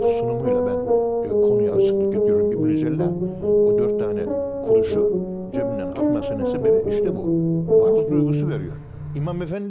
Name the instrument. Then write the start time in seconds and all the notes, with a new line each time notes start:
tuba
0.00 A#3
0.43 B3
0.86 A#3
1.28 G#3
1.73 G3
2.13 G#3
2.55 D#3
2.98 F3
3.19 F#3
3.42 G#3
4.26 C#4
4.66 A3
4.90 G#3
5.11 F#3
5.52 C#4
5.98 D4
6.19 C#4
6.39 B3
6.61 A3
6.85 G#3
7.03 F#3
7.23 E3
7.68 A3
8.07 D3